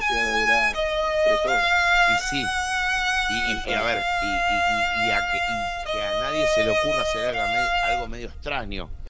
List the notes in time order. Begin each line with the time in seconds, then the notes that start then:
0.00 G#5
0.74 D#5
1.47 F5
2.20 F#5
3.68 F5
5.85 D#5
7.33 F5